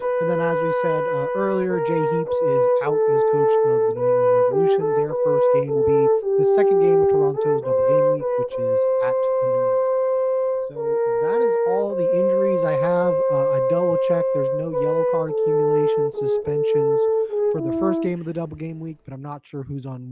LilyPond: \new Staff \with { instrumentName = "horn" } { \time 4/4 \tempo 4 = 106 b'2. ais'4 | b'4 a'2 b'4 | g'8 a'8 b'4 a'4 g'4~ | g'4 a'8 c''4 b'8 c''4~ |
c''2. ais'4~ | ais'4 c''2.~ | c''2 b'4 a'4~ | a'8 gis'8 a'4. gis'8 e'4 | }